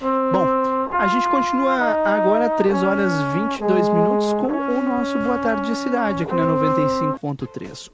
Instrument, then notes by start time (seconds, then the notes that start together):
trombone
0.00 C4
0.92 F4
1.80 D#4
2.70 C#4
3.59 G#3
4.49 C#4
6.29 C4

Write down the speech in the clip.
Bom, a gente continua agora 3 horas 22 minutos com o nosso Boa Tarde Cidade aqui na 95.3.